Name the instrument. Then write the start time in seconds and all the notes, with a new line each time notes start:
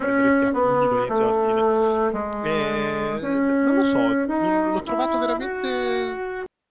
bassoon
0.00 C#4
0.54 B3
1.09 A3
2.12 G#3
3.21 C#4
4.28 D#4
4.86 E4
5.40 F#4